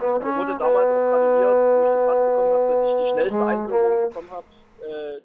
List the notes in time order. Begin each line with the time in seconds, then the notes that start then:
0.00 B3
0.21 C#4
0.60 B3
3.30 G#3
3.69 A#3